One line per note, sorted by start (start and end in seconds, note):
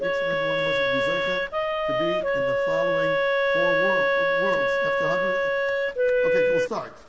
0.00 1.48 C#5
1.51 2.23 D#5
2.23 5.93 C#5
5.95 6.68 B4